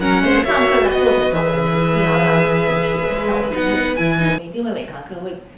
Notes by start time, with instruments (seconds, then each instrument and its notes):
0.00 cello F#3, viola C#4, violin A#4 F#5
0.22 cello G#3, violin C5
0.44 cello A#3, viola F#4, violin C#5 E5
0.84 cello B3, violin B4
0.90 violin D#5
1.32 cello E3, viola G#4, violin E5
3.08 cello G#3
3.50 cello B3, viola D#4, violin F#5
3.96 cello E3, viola E4, violin G#5
4.18 viola D#4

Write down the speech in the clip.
而且上课的过程中，我们一定要让同学，像我一定会，我们一定会每堂课会